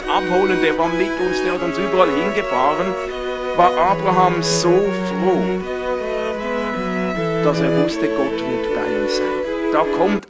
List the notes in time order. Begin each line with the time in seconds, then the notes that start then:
0.00 D#4 F#4 B4 F#5
0.80 E4 G#5
1.18 D#4 F#4
1.55 C#4 G#4 C#5 E5
1.95 B3
2.31 A#3 F#4
3.08 B3 B4 D#5
3.87 E3 G#4 C#5
4.82 F#3 F#4 A#4
5.60 B3 B4 D#5
5.99 A3
6.35 G#3 E5
6.42 B3
6.76 F#3
7.15 E3 E4 A4
7.53 G#4 D5
7.89 A3 A4 C#5
8.32 B4
8.67 D4 F#4
9.43 E4 G#4
9.83 D4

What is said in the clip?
abholen, der war mit uns, der hat uns überall hingefahren, war Abraham so froh, dass er wusste, Gott wird bei uns sein. Da kommt